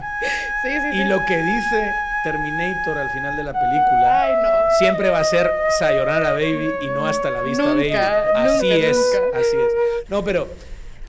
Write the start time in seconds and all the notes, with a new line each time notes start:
0.00 G#5
3.51 F#5
4.22 E5
4.92 D#5
6.39 C#5
7.86 D#5
8.59 B4
9.31 A#4